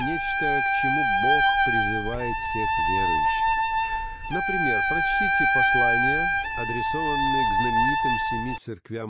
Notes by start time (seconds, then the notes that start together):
0.00 G5
2.19 A5
4.31 G5
6.43 A5